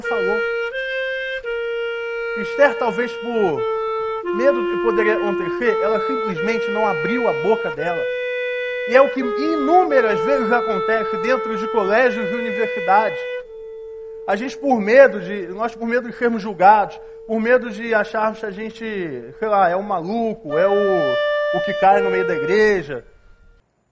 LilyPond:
\new Staff \with { instrumentName = "clarinet" } { \time 4/4 \tempo 4 = 85 ais'4 c''4 ais'2~ | ais'4 a'4 f'2 | a'4 ais'2 b'4~ | b'4 gis'4 a'2~ |
a'4 b'2 a'4~ | a'1~ | a'1~ | a'4 d''2 ais'4 | }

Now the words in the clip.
falou. Esther, talvez por medo de poder acontecer, ela simplesmente não abriu a boca dela. E é o que inúmeras vezes acontece dentro de colégios e universidades. A gente, por medo de, nós por medo de sermos julgados, por medo de acharmos que a gente, sei lá, é o maluco, é o, o que cai no meio da igreja.